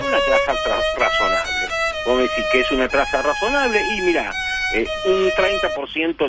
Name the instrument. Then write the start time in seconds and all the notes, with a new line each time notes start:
violin
0.00 C#5
0.48 D#5
0.99 E5
1.44 F#5
1.69 E5
1.92 D#5
2.89 G#5
4.31 F#5
4.85 D#5